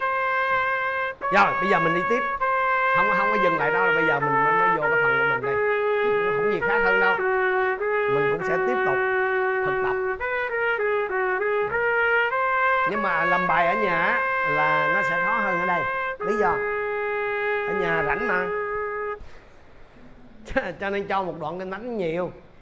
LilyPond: \new Staff \with { instrumentName = "trumpet" } { \time 4/4 \tempo 4 = 100 c''2 cis''2 | c''2 ais'4 a'4 | ais'4 gis'2 ais'4 | fis'4 gis'4 fis'2~ |
fis'4 b'8 ais'8 gis'8 fis'8 gis'8 ais'8~ | ais'8 c''4 cis''4 c''4.~ | c''2. gis'4~ | gis'1 | }